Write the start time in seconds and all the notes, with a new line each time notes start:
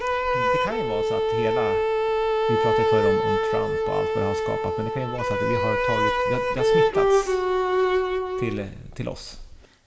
0.00 B4
0.70 A4
5.18 B4
6.58 A4
6.93 G4
7.26 F#4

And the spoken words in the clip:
det kan ju vara så att hela... Vi pratade förr om, om Trump och allt vad det har skapat, men det kan ju vara så att vi har tagit... Vi har, det har smittats till, till oss.